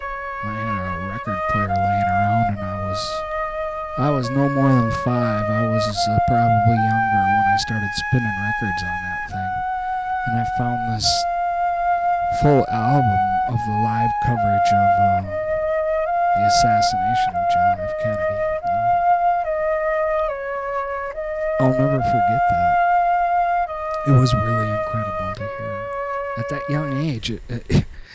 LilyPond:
\new Staff \with { instrumentName = "flute" } { \time 4/4 \tempo 4 = 71 cis''4. dis''8 f''4 dis''4~ | dis''4 cis''4 dis''4 f''4 | g''4 gis''2 fis''4~ | fis''4 f''2 fis''4 |
gis''4 f''4 dis''4 f''4 | fis''8 f''8 dis''4 f''4 dis''4 | cis''4 dis''4 f''2 | dis''2 cis''2 | }